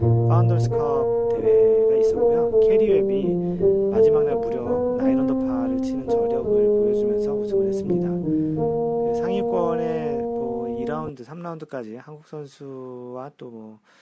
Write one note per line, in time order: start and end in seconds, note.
0.00 0.70 A#2
0.70 1.42 A#3
1.43 2.14 A3
2.16 2.51 A#3
2.51 2.86 A3
2.86 3.22 G3
3.22 3.57 F3
3.60 3.93 G3
3.93 4.29 A3
4.29 4.65 A#3
4.65 4.99 B3
4.99 6.06 C4
6.07 6.43 A#3
6.43 7.50 G#3
7.50 7.85 G3
7.88 8.22 F3
8.22 8.56 D#3
8.56 11.06 A#3